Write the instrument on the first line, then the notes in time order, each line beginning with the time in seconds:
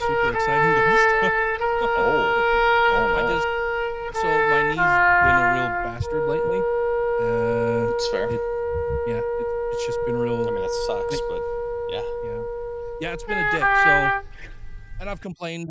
oboe
0.00 A#4
0.33 A4
1.59 A#4
4.14 A4
4.76 F4
6.01 A#4
13.27 G#4
13.60 G4